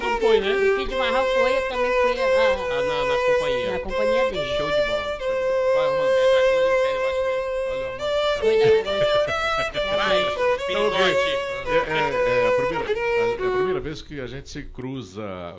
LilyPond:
\new Staff \with { instrumentName = "violin" } { \time 4/4 \tempo 4 = 139 ais'8 a'8 g'4 c''2 | b'4 c''4 b'2~ | b'4 c''4 d''2 | c''1~ |
c''2~ c''8 d''4 a'8~ | a'8 d''4 e''4 d''4. | b'8 cis''2~ cis''8 b'8 ais'8 | b'4. ais'16 gis'16 ais'4 fis'4 | }